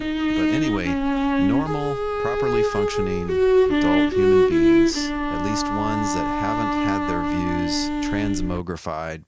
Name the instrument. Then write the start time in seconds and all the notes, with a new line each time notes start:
viola
0.00 D#4
0.83 C#4
1.65 G#4
3.28 F#4
3.70 D4
4.11 F#4
4.50 E4
4.94 D4